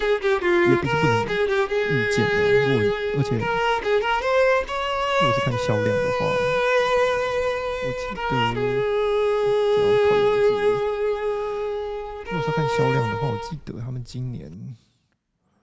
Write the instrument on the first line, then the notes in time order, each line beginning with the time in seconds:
violin
0.00 G#4
0.21 G4
0.41 F4
0.84 A#4
1.28 G#4
1.48 G4
1.69 G#4
3.39 A#4
3.83 G#4
4.01 A#4
4.21 C5
4.67 C#5
5.50 B4
8.15 A#4
8.54 G#4
12.25 A#4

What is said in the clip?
也不是不能预见的啦。如果而且。如果是看销量的话，我记得哦，这要考验我记忆力。如果说看销量的话，我记得他们今年